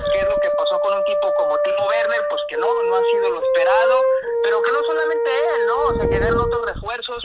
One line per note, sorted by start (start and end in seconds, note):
0.00 2.53 D5
2.53 3.38 A#4
3.38 4.23 C5
4.23 6.76 A#4